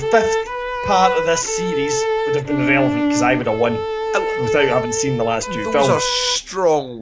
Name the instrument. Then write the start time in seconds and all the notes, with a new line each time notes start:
violin
0.00 A4
0.45 B4
1.46 A4
2.45 D4
3.43 A4
5.41 B4